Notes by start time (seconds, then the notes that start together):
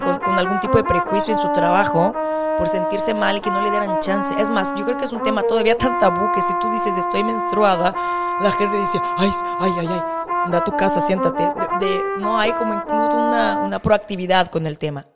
0.00 C#4
0.22 F4
0.43 F#4
0.64 C4
0.85 F4
1.06 D#4
1.27 D4
2.13 D#4
3.43 F4
3.86 D#4
4.05 C#4
5.18 C4
5.37 A#3
5.79 F4
7.71 E4
7.93 F4
9.84 E4
10.28 F4
10.51 E4
10.70 D4
11.16 C4
11.34 D4
11.57 E4
11.69 F4
11.81 G4
12.22 F4
12.46 E4
12.86 D4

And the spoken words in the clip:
Con, con algún tipo de prejuicio en su trabajo, por sentirse mal y que no le dieran chance. Es más, yo creo que es un tema todavía tan tabú que si tú dices estoy menstruada, la gente dice, ay, ay, ay, ay, anda a tu casa, siéntate. De, no hay como incluso una, una proactividad con el tema.